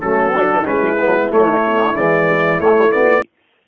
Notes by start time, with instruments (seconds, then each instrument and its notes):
0.00 tuba F#3, trombone A3, horn C#4, trumpet A4
0.32 trombone D4, horn F#4
0.64 tuba G#3, trombone C#4, horn E4, trumpet B4
1.00 trombone B3
1.30 trombone A3, tuba A3, trumpet C#5
1.94 trombone E3, tuba G#3, trumpet D5
2.59 trombone A3, tuba A3, trumpet C#5
2.91 trombone B3, trumpet D5